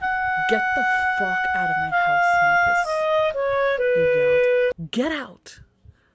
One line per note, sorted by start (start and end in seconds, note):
0.00 1.90 F#5
1.90 2.84 F5
2.84 3.32 D#5
3.33 3.78 C#5
3.78 4.72 B4